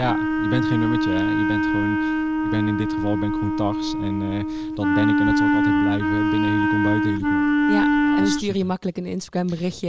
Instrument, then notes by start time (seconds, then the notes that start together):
clarinet
0.03 D#4
4.79 D4
5.98 D#4
7.20 D4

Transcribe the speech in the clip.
ja. je bent geen nummertje. Hè? Je bent gewoon ik ben in dit geval ben ik gewoon Tars. En uh, dat ben ik en dat zal ik altijd blijven binnen Helicon, buiten Helicon. Ja, en we sturen je makkelijk een Instagram berichtje.